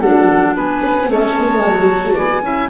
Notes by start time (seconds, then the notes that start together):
0.00 D4 A4 F#5
0.55 B3 B4 G#5
1.07 A3 C#4 C#5 A5
1.36 G#3
1.62 F#3 F#4
2.13 B3 D5 G#5
2.41 C#4 E4 E5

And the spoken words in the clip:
دیتی ہوں۔ اس کی روشنی میں آپ دیکھیے